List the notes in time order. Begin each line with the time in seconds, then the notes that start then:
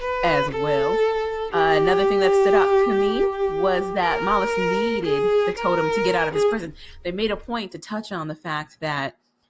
0.00 B4
0.52 A4
1.51 G4
4.02 A#4
5.04 G#4
5.56 A#4
6.32 G#4